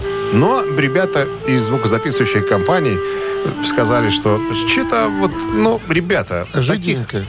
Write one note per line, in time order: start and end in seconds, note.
0.00 1.40 G4
1.40 2.10 A4
2.10 3.51 G4
3.53 4.23 D4
4.23 4.94 E4
4.95 5.31 D4
5.31 5.65 E4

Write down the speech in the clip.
Но ребята из звукозаписывающей компании э, сказали, что что-то вот, ну, ребята, таких, Жиденько.